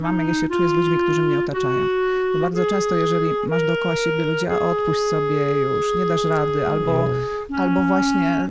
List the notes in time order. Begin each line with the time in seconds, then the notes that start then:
0.00 D#4
0.49 F4
1.51 F#4
2.52 G#4
3.48 A#4
4.47 G#4
7.49 C#4